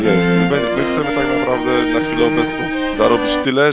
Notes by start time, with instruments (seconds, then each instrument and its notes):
0.00 cello F3, viola C4, violin A4 F5
0.52 viola A#3, cello A#3, violin F4 D5
0.75 viola C4, violin D#5
1.01 viola D4, violin A#4 F5
1.48 viola D#4, cello D#4, violin G5
2.01 cello D#3
2.50 cello D#4
2.72 violin C5
2.95 cello B3, viola D4, violin D5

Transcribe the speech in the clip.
jest. My, będzie, my chcemy tak naprawdę na chwilę obecną zarobić tyle,